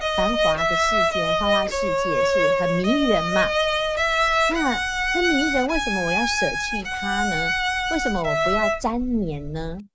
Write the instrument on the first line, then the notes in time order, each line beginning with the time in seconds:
violin
0.00 D#5
0.57 E5
1.11 D#5
1.70 C#5
2.84 D#5
3.96 E5
4.54 F#5
5.69 G#5
6.85 F#5
8.24 E5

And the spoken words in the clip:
繁华的世间，花花世界是很迷人嘛？那这迷人，为什么我要舍弃它呢？为什么我不要粘黏呢？